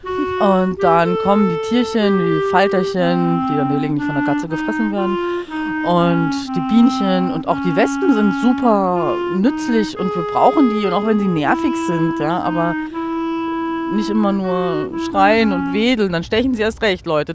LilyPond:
\new Staff \with { instrumentName = "clarinet" } { \time 4/4 \tempo 4 = 121 fis'4. g'8 a'2 | g'2 c'2 | d'4 dis'4 f'4 dis'4 | cis'4 c'2 cis'4~ |
cis'2 f'4 dis'4 | gis'2. e'4~ | e'4 dis'4 e'2~ | e'4 fis'4 e'8 d'8 cis'4 | }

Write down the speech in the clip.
Und dann kommen die Tierchen, die Falterchen, die dann gelegentlich von der Katze gefressen werden. Und die Bienchen und auch die Wespen sind super nützlich und wir brauchen die. Und auch wenn sie nervig sind, ja, aber nicht immer nur schreien und wedeln, dann stechen sie erst recht, Leute.